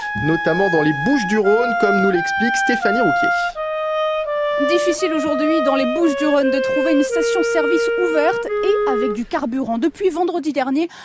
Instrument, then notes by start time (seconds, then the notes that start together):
clarinet
0.00 G#5
1.42 F5
2.13 G5
2.80 F5
3.55 D#5
4.25 D5
4.97 D#5
6.01 C#5
6.39 C5
7.09 A#4
8.46 G#4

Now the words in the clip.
notamment dans les Bouches-du-Rhône, comme nous l'explique Stéphanie Rouquier. Difficile aujourd'hui dans les Bouches du Rhône de trouver une station-service ouverte et avec du carburant. Depuis vendredi dernier,